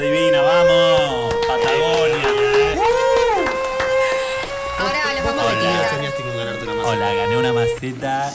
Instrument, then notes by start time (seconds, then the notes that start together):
violin
0.00 C5
1.08 A#4
2.20 G#4
2.77 A#4
3.34 C5
4.46 C#5
6.65 A#4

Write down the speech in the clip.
divina, vamos, Patagonia. Ahora los vamos a soñaste con ganarte una maceta? Hola, gané una maceta